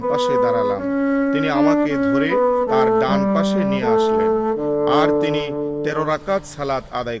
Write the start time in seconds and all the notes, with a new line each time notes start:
0.00 B3
0.76 C#4
1.52 D4
1.88 C#4
2.28 B3
2.66 A3
3.07 G3
3.80 A3
4.55 D3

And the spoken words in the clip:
পাশে দাঁড়ালাম। তিনি আমাকে ধরে তার ডান পাশে নিয়ে আসলেন আর তিনি তেরো রাকাত সালাত আদায়